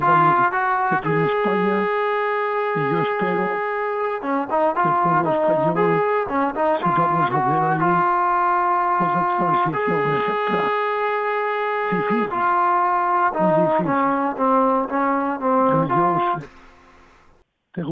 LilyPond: \new Staff \with { instrumentName = "trombone" } { \time 4/4 \tempo 4 = 117 f'4 fis'4 gis'2~ | gis'1~ | gis'16 cis'8 dis'8 f'4 dis'4 gis'8.~ | gis'16 cis'8 dis'8 f'4 fis'4 f'8.~ |
f'2. gis'4~ | gis'1 | f'2 dis'4 cis'4 | c'4 cis'4 c'4 f'4 | }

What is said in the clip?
mayor que, tiene España y yo espero que el pueblo español sepamos hacer ahí otra transición ejemplar. Difícil, muy difícil. Pero yo sé, tengo